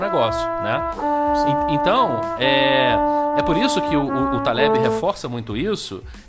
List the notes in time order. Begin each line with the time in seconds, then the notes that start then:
0.00 E4
1.00 D4
1.93 E4
2.40 D4
4.06 C#4
4.55 A3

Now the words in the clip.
negócio, né? então, é, é por isso que o, o, o Taleb reforça muito isso,